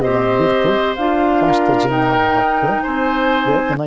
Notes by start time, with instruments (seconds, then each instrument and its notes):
0.00 bassoon C4, clarinet G4, oboe C5, flute D#5
0.95 bassoon D4, clarinet F4, flute F5
1.46 oboe A#4
1.88 bassoon D#4, clarinet D#4, flute G5
2.82 bassoon C4, oboe C5, flute G#5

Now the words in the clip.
olan bir kul, başta Cenab-ı Hakk'ı ve ona